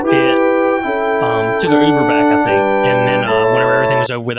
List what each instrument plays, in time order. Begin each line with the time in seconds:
0.00 tuba E4, trombone G4, horn B4, trumpet G5
0.82 tuba C#4, trombone E4, horn A4
1.65 tuba D4, trombone D4, trumpet F#5
2.46 tuba G3, horn B4, trumpet G5
3.25 tuba A3, trombone E4, horn C#5, trumpet A5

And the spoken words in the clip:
pit. Um, took an Uber back, I think, and then uh, whenever everything was over with,